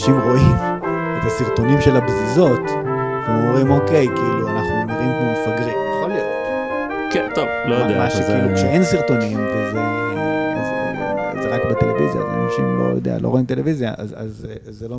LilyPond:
<<
  \new Staff \with { instrumentName = "trumpet" } { \time 4/4 \tempo 4 = 148 a'2 c''2 | d''4 b'4 c''8 b'8 a'4~ | a'4 g'4 c''4 a''4 | g''2 ais''4 gis''4~ |
gis''4 g''4 f''4 g''4~ | g''4 f''2 dis''4 | f''4 g''4 gis''4 g''8 f''8 | dis''4 f''8 dis''8 d''2 | }
  \new Staff \with { instrumentName = "horn" } { \time 4/4 e'4 f'4 g'8 ais'8 a'4~ | a'4 g'2. | fis'4 d'4 g'4 gis'4 | ais'2 cis''4 c''4~ |
c''4 ais'8 c''8 d''4 dis''4~ | dis''4 d''2 c''4 | ais'2 c''4 d''4 | c''2 ais'2 | }
  \new Staff \with { instrumentName = "trombone" } { \time 4/4 c'4. d'8 e'2 | d'2 c'8 d'8 e'4 | d'8 c'8 b4 c'4. d'8 | dis'1~ |
dis'8 f'8 g'8 gis'8 ais'2~ | ais'2. g'4 | f'4 dis'2 d'4 | g'4 f'2. | }
  \new Staff \with { instrumentName = "tuba" } { \time 4/4 a8 g8 f4 e4 a8 g8 | fis4 g8 fis8 e8 d8 c4 | d4 g,4 e4 f4 | dis4 dis'4 g4 gis8 ais8 |
c'8 d'8 dis'4 ais4 dis'4~ | dis'4 ais2 c'4 | d'4 dis'4 c'4 b4 | c'8 ais8 a4 ais2 | }
>>